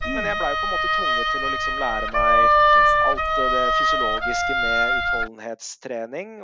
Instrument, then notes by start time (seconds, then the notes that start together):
oboe
0.00 D#5
2.12 D5
3.16 D#5
4.21 F5